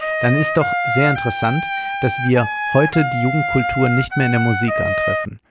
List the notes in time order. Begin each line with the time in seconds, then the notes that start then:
0.00 D#5
0.60 F5
1.15 G5
2.34 G#5
2.92 F5
4.10 F#5
4.67 D#5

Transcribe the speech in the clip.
dann ist doch sehr interessant, dass wir heute die Jugendkultur nicht mehr in der Musik antreffen.